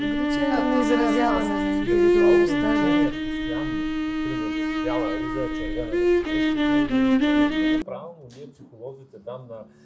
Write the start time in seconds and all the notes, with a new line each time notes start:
0.00 D4
1.86 F4
2.48 D4
3.11 D#4
5.91 F4
6.25 D#4
6.56 D4
6.89 C4
7.20 D4
7.50 D#4